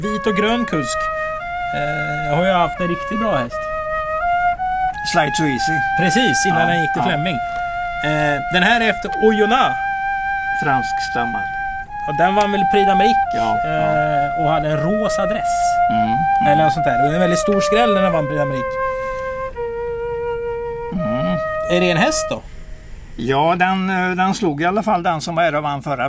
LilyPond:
\new Staff \with { instrumentName = "flute" } { \time 4/4 \tempo 4 = 86 cis''4 dis''4 f''2 | cis''4 dis''4 f''8 fis''8 gis''4 | g''2 f''2~ | f''4 g''2.~ |
g''4 gis''4 g''4 f''4~ | f''4 dis''4 f''4 g''4 | f''8 dis''8 d''4 c''2 | ais'2 dis''2 | }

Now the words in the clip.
Vit och grön kusk. Eh, har ju haft en riktigt bra häst. Slide so easy. Precis innan Ja, den gick till ja. Flemming. Eh, den här är efter Oyonnax. Franskstammad. Och den vann väl Prix d'Amérique. Ja, eh, Och hade en rosa dress. Mm, mm, Eller något sånt där. Det var en väldigt stor skräll när den vann Prix d'Amérique. mm. Är det en häst då? Ja, den, eh, den slog i alla fall den som var här och vann förra